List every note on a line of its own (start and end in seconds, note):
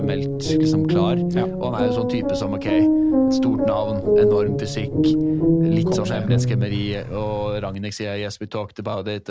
0.00 0.45 C#3
0.45 0.89 D#3
0.89 1.33 F3
1.33 1.77 F#3
1.77 2.22 B3
2.22 2.66 C#4
2.66 3.11 D#4
3.11 3.56 C4
3.58 4.03 C#4
4.05 4.47 G#3
4.47 4.91 C#3
4.94 5.39 D#3
5.40 5.83 E3
5.83 6.27 F#3
6.27 6.72 B2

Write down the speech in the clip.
meldt liksom klar. Ja. Og han er jo sånn type som ok, et stort navn, enorm fysikk, litt Kom sånn hemmelighetskremmeri, og Ragnhild sier 'yes, we talked about it'.